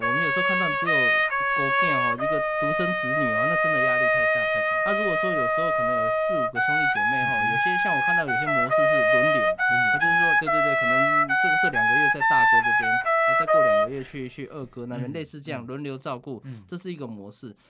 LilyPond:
\new Staff \with { instrumentName = "trumpet" } { \time 4/4 \tempo 4 = 138 cis''2 dis''4 cis''4~ | cis''4 dis''2.~ | dis''1~ | dis''2. fis''4 |
gis''2. fis''8 e''8 | dis''2 fis''4 gis''4 | e''2 fis''4 gis''4 | a''4 gis''8 fis''8 e''4 dis''4 | }